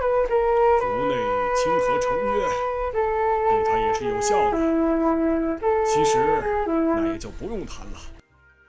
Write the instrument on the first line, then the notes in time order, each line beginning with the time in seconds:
flute
0.00 B4
0.29 A#4
0.79 B4
2.93 A4
4.00 G#4
4.52 E4
5.61 A4
6.40 G#4
6.66 E4